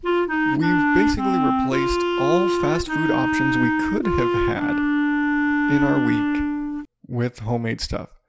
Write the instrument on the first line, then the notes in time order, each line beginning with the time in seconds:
clarinet
0.03 F4
0.27 D#4
0.59 D4
1.16 C4
1.70 F4
2.86 D#4
4.01 F4
4.56 D4